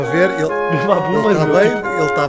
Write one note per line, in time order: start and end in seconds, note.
0.00 0.45 A#3
0.00 0.48 C#4
0.00 1.38 C#5
0.00 0.47 F#5
0.45 0.90 G#3
0.45 0.93 F4
0.45 0.89 G#5
0.89 1.38 F#3
0.89 1.14 F#4
0.89 1.34 A#5
1.14 1.37 F4
1.38 1.84 G#3
1.38 1.82 D#4
1.38 1.82 D#5
1.38 1.83 F#5
1.82 2.26 C#4
1.82 2.26 F4
1.82 2.26 G#4
1.82 2.26 F5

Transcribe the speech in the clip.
a ver? Ele Mesmo à ele está bem, tipo, ele está